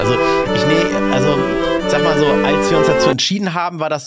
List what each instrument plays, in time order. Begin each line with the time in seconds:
0.00 bassoon E3, cello E4, viola G4, violin B4
0.45 bassoon F#3, cello D4, viola A4, violin D5
0.89 bassoon G3, viola G4, violin B4
1.35 bassoon F#3, cello E4
1.56 bassoon E3, violin C5
1.79 bassoon F#3, cello D4, viola A4, violin D5
2.27 bassoon G3, violin B4
2.47 viola G4
2.70 bassoon A3, cello C4, violin C5
2.95 viola F#4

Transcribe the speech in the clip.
Also ich nee, also ich sag mal so, als wir uns dazu entschieden haben, war das